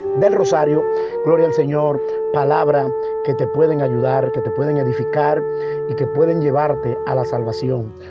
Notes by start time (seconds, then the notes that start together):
0.00 G4
0.57 A4
1.10 A#4
1.70 A4